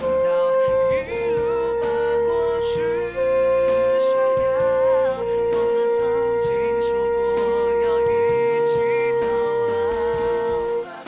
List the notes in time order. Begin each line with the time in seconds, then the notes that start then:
0.00 C5
1.07 A#4
3.14 C5
5.17 A#4